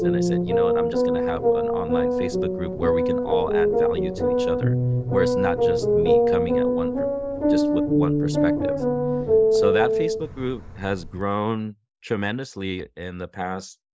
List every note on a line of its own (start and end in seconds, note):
0.00 0.46 F3
0.49 0.92 A#3
0.92 1.38 B3
1.42 1.88 A#3
1.88 2.31 B3
2.31 2.78 F#3
2.81 3.27 B3
3.28 3.47 A#3
3.47 3.70 G#3
3.72 3.95 A#3
3.95 4.18 F#3
4.19 4.61 B3
4.61 5.07 B2
5.10 5.57 B3
5.57 5.80 A#3
5.81 6.04 G#3
6.05 6.48 A#3
6.48 6.94 B3
6.94 7.40 C#4
7.41 7.87 D4
7.87 8.33 D3
8.33 8.57 D4
8.59 8.79 C#4
8.79 9.26 B3
9.26 10.19 A3